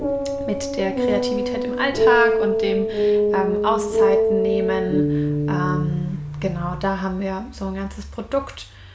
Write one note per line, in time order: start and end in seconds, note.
0.00 0.95 C#4
0.95 1.94 B3
1.96 2.92 A3
2.92 3.91 G#3
3.91 4.89 A3
4.89 5.87 D3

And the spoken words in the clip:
mit der Kreativität im Alltag und dem ähm, Auszeiten nehmen. Ähm, genau, da haben wir so ein ganzes Produkt